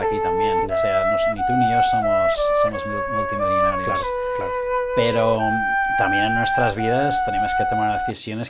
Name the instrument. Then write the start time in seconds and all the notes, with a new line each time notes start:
flute
0.00 A4
0.68 E5
1.35 F#5
2.02 E5
2.36 D5
2.72 C#5
3.39 D5
3.71 C#5
4.02 B4
5.38 G5
6.76 F#5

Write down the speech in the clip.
aquí también. Ya. O sea, nos- ni tú ni yo somos, somos mul- multimillonarios. Claro, claro. Pero también en nuestras vidas tenemos que tomar decisiones